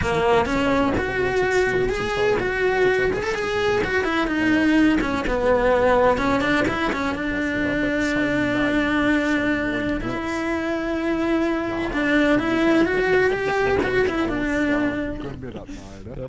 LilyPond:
\new Staff \with { instrumentName = "cello" } { \time 4/4 \tempo 4 = 126 ais4 cis'4 fis'2 | gis'4 fis'4. gis'16 a'16 gis'4 | fis'8 e'8 dis'4. cis'8 b4~ | b4 cis'8 d'8 e'8 cis'8 d'4~ |
d'1~ | d'4 e'2.~ | e'4 d'4 e'4 fis'4 | g'4 fis'8 e'8 d'2 | }